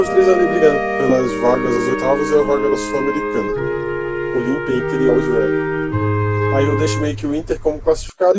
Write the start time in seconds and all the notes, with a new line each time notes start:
0.00 G3 A#3 A#4 D#5
1.18 D#4 C#5
2.38 G#3 G#4 C5
3.55 C#3 F4 A#4
4.70 D#3 D#4 G4
5.91 G#2 G#4 C5